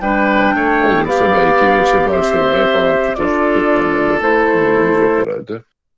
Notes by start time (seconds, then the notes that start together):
0.00 G3 D4 B4 G5
0.54 A3 C#5
1.04 B3 G4 D5 F5
2.09 C4 C5 E5
3.14 D4 F4 A4 D5
4.20 A3 E4 C5